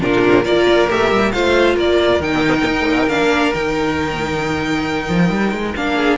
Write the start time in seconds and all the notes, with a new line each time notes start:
0.00 A#2 D4 F4 A#4
0.43 A#3 F4 A#4 D5
0.88 A3 G4 E5
1.10 G3
1.31 A3 F4 C5 F5
1.75 A#3 A#4 D5
2.19 D#3 D#4 G5
2.64 D#4
3.07 A#3 D4 F5
3.53 D#3 D#4 G5
5.08 F3
5.30 G3
5.51 G#3
5.76 A#3 D4 F5
5.96 G#4